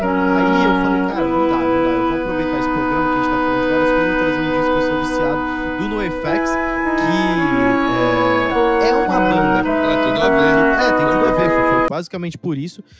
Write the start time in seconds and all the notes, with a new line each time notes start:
0.00 F#3 C#4 A#4 F#5
1.12 B3 E4 B4
2.25 D#4
6.21 E4 G#5
6.84 D#4
7.36 C#4 C#5
7.92 B3
8.49 A#3 F#5
9.06 F#3 D#4 B4
9.34 A#4
9.64 G#3 B4 E5
10.18 A#3 C#4 F#4
10.76 B3 D#4 D#5
11.35 E4 G#4